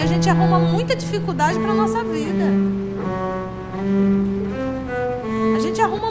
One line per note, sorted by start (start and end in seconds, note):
0.00 1.50 E3
1.50 2.24 A3
2.24 2.99 G3
3.02 3.76 F#3
3.76 4.51 G3
4.51 4.87 C4
4.87 5.23 B3
5.23 5.98 A3